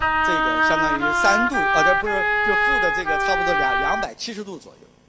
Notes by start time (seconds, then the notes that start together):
0.00 D#4
0.99 F4
1.53 G4
2.05 G#4
3.05 G4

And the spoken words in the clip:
这个相当于三度，呃，这不是就负的这个差不多两两百七十度左右，